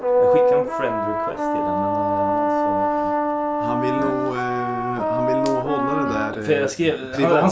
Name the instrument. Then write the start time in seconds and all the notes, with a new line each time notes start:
trombone
0.00 B3
0.67 E4
1.34 D4
4.34 F#4
4.98 D#4
5.66 C#4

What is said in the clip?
Jag skickade en friend request till den men han har inte svarat. på den. Han vill nog, eh, han vill nog hålla det där För jag skrev, han, han